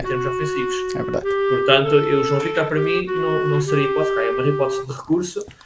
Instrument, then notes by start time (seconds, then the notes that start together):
clarinet
0.02 F#4
1.21 G4
1.81 A4
2.73 G4
3.04 F#4
3.64 G4